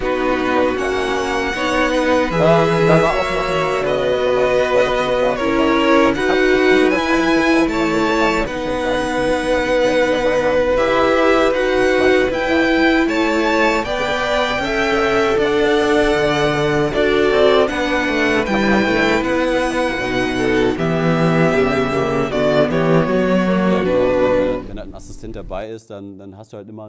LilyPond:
<<
  \new Staff \with { instrumentName = "violin" } { \time 4/4 \tempo 4 = 78 b'4 fis''2 e''4~ | e''4 dis''2 cis''4 | fis''4 gis''4 a''4 fis''4~ | fis''2 e''4 fis''4 |
g''4 a''4 g''2 | fis''2 d''4 fis''4 | g''4 fis''2 e''4~ | e''4 d''8 cis''4. b'4 | }
  \new Staff \with { instrumentName = "violin" } { \time 4/4 fis'2 cis''8 b'4. | cis''4 b'2 ais'4 | b'2 cis''4 b'4~ | b'1~ |
b'4 cis''4 d''4 e''4 | d''2 a'4 b'4~ | b'2~ b'8 a'8 g'4~ | g'4 fis'8 g'8 fis'2 | }
  \new Staff \with { instrumentName = "viola" } { \time 4/4 dis'4 cis'4 dis'4 gis'4 | fis'2. e'4 | fis'4 e'2 dis'4~ | dis'2 g'4 fis'4 |
e'2 b'4 a'4~ | a'2 fis'4 d'4 | e'2 dis'4 b4~ | b8 ais8 b4. ais8 d'4 | }
  \new Staff \with { instrumentName = "cello" } { \time 4/4 b4 ais4 b4 e4 | ais4 b2 cis'4 | dis'4 e'4 a4 b4~ | b2 e'4 dis'4 |
e'4 a4 b4 cis'4 | d'4 d4 d'8 c'8 b8 a8 | g8 a8 b4 b,4 e4 | cis4 d8 e8 fis4 b,4 | }
>>